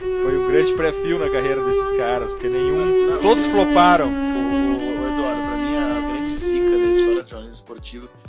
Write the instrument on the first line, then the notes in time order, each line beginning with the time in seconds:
viola
0.00 F#4
0.79 G4
2.40 F#4
3.18 D4
3.98 C#4
4.78 D4
6.41 F4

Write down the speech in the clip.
Foi um grande pré-fio na carreira desses caras, porque nenhum. Não, não, todos o, floparam. O, o, o, Eduardo, para mim a grande zica da história do jornalismo esportivo